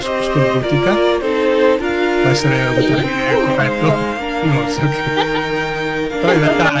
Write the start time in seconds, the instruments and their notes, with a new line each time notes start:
0.00 cello C4, viola G4, violin C5 D#5
0.62 cello A#3, viola F4, violin A#4 D5
1.20 cello C4, viola D#4, violin A4 C5
1.79 cello D4, viola F4, violin A#4 F5
2.40 viola D#4, cello D#4, violin G5
3.02 cello C4, violin C5
3.58 cello G#3, violin F5
4.16 cello A#3, viola D4, violin A#4
4.76 cello D#3, viola D#4, violin G5
6.09 cello A#3, viola D4, violin F5
6.38 violin G#4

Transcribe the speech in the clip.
scorbutica, può essere un sì, termine un corretto? Orso. Un orso, ok. Però in realtà